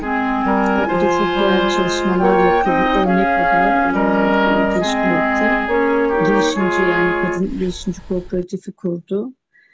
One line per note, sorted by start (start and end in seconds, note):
0.00 0.43 G#3
0.00 0.86 C4
0.00 0.44 G#4
0.00 2.18 G#5
0.43 0.87 G3
0.43 0.87 A#4
0.86 1.34 F3
0.86 2.60 F4
0.86 2.18 C5
1.34 1.73 G3
1.73 2.16 G#3
2.18 2.64 A#3
2.18 2.64 C#5
2.18 3.04 G5
2.63 3.03 C4
2.63 3.05 D#4
2.63 3.07 D#5
3.03 3.90 C#4
3.03 4.79 C#4
3.03 3.93 G#4
3.03 3.91 F5
3.92 4.79 G3
3.92 4.80 A#4
3.92 5.67 D#5
4.80 5.67 G#3
4.80 5.69 C4
4.80 6.08 G#4
5.67 6.54 A#3
5.67 6.12 C#4
5.67 7.41 C#5
6.08 6.56 D#4
6.08 6.52 G4
6.55 7.42 G#3
6.55 7.43 F4
6.55 7.42 G#4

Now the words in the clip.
E, o da çok değerli çalışmalar yapıyor. Bir örnek o da e teşkil etti. Girişimci yani kadın girişimci kooperatifi kurdu.